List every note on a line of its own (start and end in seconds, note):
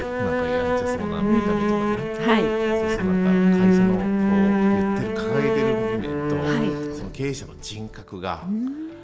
0.00 0.98 B3
0.98 1.98 G#3
1.98 2.98 A3
2.98 3.98 F#3
4.02 5.02 G3
5.02 5.98 A3
5.98 6.98 D3